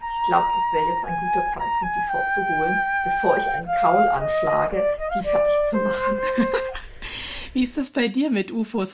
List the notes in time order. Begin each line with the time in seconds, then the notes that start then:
0.00 A#5
1.03 G#5
1.58 A#5
1.82 G#5
2.08 G5
3.65 F5
4.17 D#5
4.71 D5
4.97 D#5
5.09 F5
5.23 D5
5.72 C5